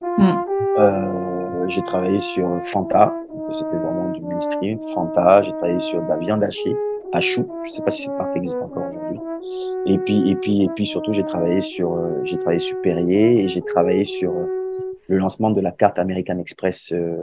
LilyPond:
\new Staff \with { instrumentName = "horn" } { \time 4/4 \tempo 4 = 128 f'4 g'4 f'2~ | f'2 e'4 dis'4~ | dis'4 d'4 dis'2~ | dis'2 gis'4 fis'4 |
e'8 dis'8 cis'4 b8 cis'8 dis'8 e'8 | fis'2~ fis'8 e'8 dis'4~ | dis'4 fis'2. | e'8 fis'8 gis'4 fis'2 | }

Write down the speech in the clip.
Mm. Euh, j'ai travaillé sur Fanta, c'était vraiment du mainstream. Fanta, j'ai travaillé sur de la viande hachée, à Chou. Je ne sais pas si cette marque existe encore aujourd'hui. Et puis, et puis, et puis surtout, j'ai travaillé sur, euh, j'ai travaillé sur Perrier et j'ai travaillé sur euh, le lancement de la carte American Express